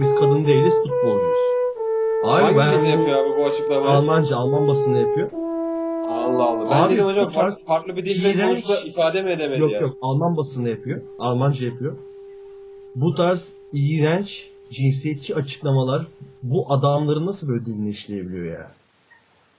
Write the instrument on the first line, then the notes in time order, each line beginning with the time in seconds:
horn
0.00 G#4
0.44 A4
0.88 B4
1.76 A4
4.40 G#4
5.32 E4
7.04 G4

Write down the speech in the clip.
Biz kadın değiliz, futbolcuyuz. Abi Hangi ben bu yapıyor abi bu açıklamayı? Almanca, Alman basını yapıyor. Allah Allah. Ben Abi, dedim tarz farklı, farklı bir dille konuşsa ifade mi edemedi Yok ya? yok, Alman basını yapıyor. Almanca yapıyor. Bu tarz iğrenç, cinsiyetçi açıklamalar bu adamların nasıl böyle diline işleyebiliyor ya?